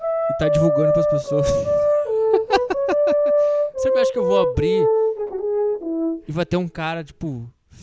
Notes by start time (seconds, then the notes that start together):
0.00 E5
0.41 D5
1.24 C#5
1.64 D5
2.05 A4
2.48 B4
2.71 C#5
2.89 D5
3.74 C5
4.13 B4
4.54 A4
5.16 G#4
5.30 F#4
5.38 G#4
5.80 E4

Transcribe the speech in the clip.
e tá divulgando para as pessoas. sempre acho que eu vou abrir e vai ter um cara, tipo,